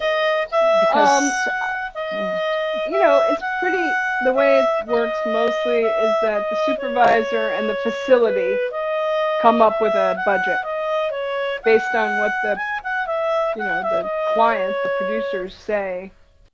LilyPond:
\new Staff \with { instrumentName = "clarinet" } { \time 4/4 \tempo 4 = 124 dis''4 e''4 fis''2 | dis''2 e''4 fis''4~ | fis''4 e''4 dis''2 | e''4 dis''4 cis''2~ |
cis''4 b'4 dis''2 | e''4 fis''4 dis''4 cis''4 | fis''2 gis''8 fis''8 e''4 | fis''8 e''8 dis''4 cis''2 | }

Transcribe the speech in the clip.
because um, uh, yeah, you know, it's pretty. The way it works mostly is that the supervisor and the facility come up with a budget based on what the you know the client, the producers say.